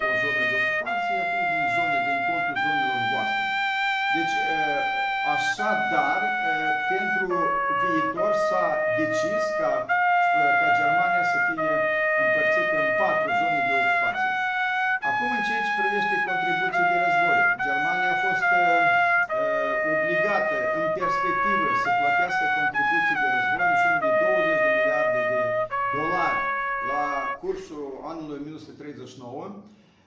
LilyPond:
\new Staff \with { instrumentName = "trumpet" } { \time 4/4 \tempo 4 = 70 dis''4 f''2 g''4~ | g''2~ g''8 fis''4.~ | fis''8 cis''4 dis''2 f''8~ | f''4. dis''2 f''8~ |
f''8 fis''4 gis''4. fis''8 f''8~ | f''8 fis''4 f''4 dis''4.~ | dis''8 cis''4 f''8 fis''8 gis''8 fis''8 f''8 | dis''2 cis''2 | }